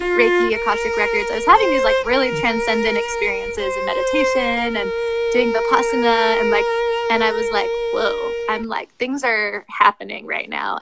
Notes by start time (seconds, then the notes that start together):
0.00 F4
0.51 A#4
1.55 C5
2.04 A#4
3.58 C5
4.56 A#4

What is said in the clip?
Reiki, Akashic records. I was having these like really transcendent experiences in meditation and doing vipassana and like and I was like, whoa, I'm like, things are happening right now.